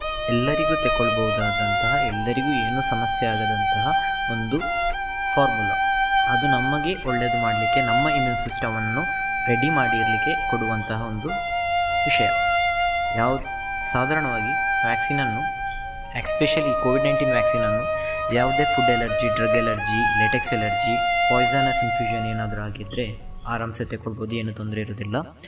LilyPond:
\new Staff \with { instrumentName = "violin" } { \time 4/4 \tempo 4 = 85 dis''2 f''4 g''4~ | g''2~ g''8 f''8 g''4~ | g''2 f''2 | g''1 |
f''2. g''4~ | g''2. dis''4~ | dis''2 f''4 dis''4 | gis''4 f''2. | }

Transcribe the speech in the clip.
ಎಲ್ಲರಿಗೂ ತೆಗೊಳ್ಬಹುದಾದಂತಹ ಎಲ್ಲರಿಗೂ ಏನೂ ಸಮಸ್ಯೆ ಆಗದಂತಹ ಒಂದು ಫಾರ್ಮುಲಾ ಅದು ನಮಗೆ ಒಳ್ಳೆಯದು ಮಾಡಲಿಕ್ಕೆ, ನಮ್ಮ ಇಮ್ಯೂನ್ ಸಿಸ್ಟಮನ್ನು ರೆಡಿ ಮಾಡಿರಲಿಕ್ಕೆ ಕೊಡುವಂತಹ ಒಂದು ವಿಷಯ. ಯಾವ, ಸಾಧಾರಣವಾಗಿ ವ್ಯಾಕ್ಸಿನನ್ನು ಎಕ್ಸ್ಪೆಷಲಿ ಕೋವಿಡ್ ನೈನ್ಟೀನ್ ವ್ಯಾಕ್ಸಿನನ್ನು ಯಾವುದೇ food allergy drug allergy latex allergy poisonous infusion ಏನಾದರೂ ಆಗಿದ್ದರೆ ಆರಾಮ್ಸೆ ತೆಗೊಳ್ಬೋದು ಏನು ತೊಂದರೆ ಇರೋದಿಲ್ಲ.